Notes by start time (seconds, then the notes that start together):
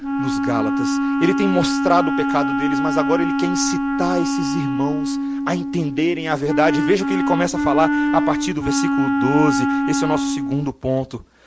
0.00 C#4
6.43 D4
6.95 C#4
7.50 D4
8.55 C#4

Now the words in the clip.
nos Gálatas, ele tem mostrado o pecado deles, mas agora ele quer incitar esses irmãos a entenderem a verdade. Veja o que ele começa a falar a partir do versículo 12, esse é o nosso segundo ponto.